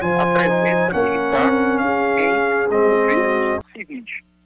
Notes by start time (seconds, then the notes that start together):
0.00 F3 F4 C5 G#5
0.47 D#4
0.90 A#3 C#4 A#4 F#5
1.37 C4
1.77 C#4 G#4 F5
2.70 G#3 C4 D#5
3.14 F#4